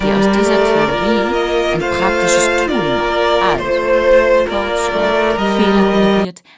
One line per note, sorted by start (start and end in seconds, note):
0.00 0.43 G3
0.00 0.89 G4
0.00 1.78 A#4
0.00 1.32 D5
0.43 0.88 A3
0.90 1.79 A#3
0.90 5.37 F4
1.32 1.77 D#5
1.79 2.68 A3
1.79 2.70 C5
1.79 2.67 F5
2.67 3.56 A#3
2.67 3.58 A#4
2.67 3.57 D5
3.56 4.46 A3
3.56 4.47 C5
3.56 4.46 C5
4.46 4.92 A#3
4.46 6.25 A#4
4.46 5.37 D5
4.92 5.36 A3
5.37 6.25 G3
5.37 6.25 G4
5.37 6.25 D#5